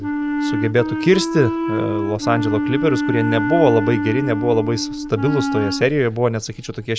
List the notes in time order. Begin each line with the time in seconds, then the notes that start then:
0.00 D4
0.73 D#4
1.09 E4
2.18 D4
5.12 C#4